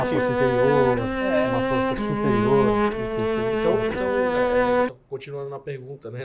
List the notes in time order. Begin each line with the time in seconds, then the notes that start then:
0.00 B3
0.97 C4
1.97 G#3
2.92 A3
3.94 B3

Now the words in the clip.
Uma força interior, é. uma força superior, enfim, seja Então, então é, é, Gustavo, continuando na pergunta, né?